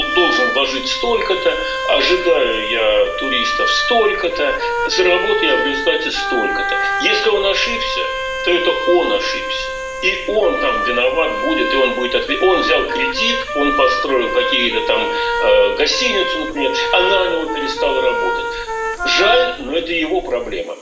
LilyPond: \new Staff \with { instrumentName = "oboe" } { \time 4/4 \tempo 4 = 98 d''4 c''2.~ | c''4 d''2 c''8 ais'8 | a'2 g'2 | c''1~ |
c''4 d''4 c''2 | d''4 ais'8 c''8 d''4 c''4 | ais'2 c''4 ais'4~ | ais'8 a'8 ais'4. a'8 f'4 | }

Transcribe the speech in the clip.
должен вложить столько-то, ожидаю я туристов столько-то, заработаю я в результате столько-то. Если он ошибся, то это он ошибся. И он там виноват будет, и он будет ответить. Он взял кредит, он построил какие-то там э, гостиницу, например, а на него перестал работать. Жаль, но это его проблема.